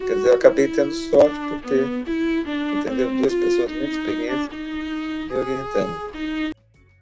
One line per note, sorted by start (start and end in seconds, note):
0.00 0.41 F#4
0.41 1.20 E4
1.20 1.61 D4
1.63 2.04 B3
2.06 2.45 E4
2.45 2.86 D4
2.86 3.26 C4
3.28 3.67 F4
3.67 4.27 D#4
4.27 4.47 D4
4.51 5.29 D#4
5.29 6.11 G#4
6.13 6.52 D#4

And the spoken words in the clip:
quer dizer, eu acabei tendo sorte por ter, entendeu? Duas pessoas muito experientes me orientando.